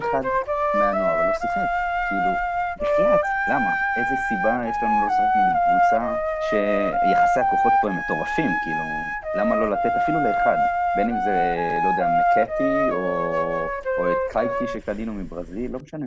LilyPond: \new Staff \with { instrumentName = "flute" } { \time 4/4 \tempo 4 = 130 ais'8 c''8 d''4 e''4 f''4~ | f''2 d''4 g''4~ | g''2 gis''4 fis''4 | f''4 dis''2 f''4 |
g''4 gis''2. | dis''4 f''2. | fis''4 gis''4 f''4 dis''4 | cis''2 c''4 cis''4 | }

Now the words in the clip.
אחד מהנוער לא שיחק. כאילו, בחייאת, למה? איזה סיבה יש לנו לא לשחק נגד קבוצה שיחסי הכוחות פה הם מטורפים, כאילו, למה לא לתת אפילו לאחד? בין אם זה, לא יודע, מקטי, או, או את קייקי שקנינו מברזיל, לא משנה